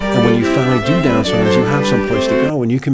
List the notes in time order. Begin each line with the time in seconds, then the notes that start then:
0.00 G3 G4 A#4 D5
0.20 F4 A4
0.40 C4 E4 G4 E5
0.62 B3 D4
0.82 A3 C4 C5
1.05 G3 B4
1.22 F#3 D4 A4 D5
1.43 C5
1.66 G3 B4
1.89 G4
2.09 A3 C4 C5
2.29 F#4